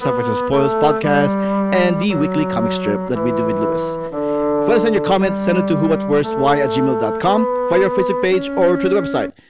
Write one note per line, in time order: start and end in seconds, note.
0.00 0.51 B3
0.51 1.02 A3
1.02 2.05 G3
2.08 3.12 F#3
3.12 4.11 E3
4.11 5.14 D3
5.18 6.22 G3
6.22 7.23 A3
7.23 8.27 B3
8.30 9.30 C#4